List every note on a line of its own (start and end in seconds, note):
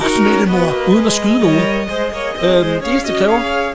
0.00 0.23 D#4
0.00 0.45 D#4
0.00 0.45 F#4
0.00 0.47 A#4
0.23 0.46 C#4
0.45 0.68 B3
0.45 0.92 F#4
0.45 1.39 B4
0.45 2.82 D#5
0.68 0.92 A#3
0.92 1.39 G#3
0.92 1.40 G#4
1.40 1.88 G3
1.40 1.86 A#4
1.40 1.87 C#5
1.88 2.11 G#3
1.88 3.05 G#4
1.88 2.12 C5
2.11 2.35 A#3
2.11 2.34 C#5
2.34 2.58 C4
2.34 2.58 D#5
2.58 2.80 G#3
2.58 2.81 C5
2.80 3.73 C#4
2.80 3.04 C#5
2.80 3.05 F5
3.04 3.28 F#4
3.04 3.27 D#5
3.27 3.74 G#4
3.27 3.74 C#5
3.27 3.74 F5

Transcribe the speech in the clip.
Godt med det, mor. uden at skyde nogen. Øhm, det eneste det kræver,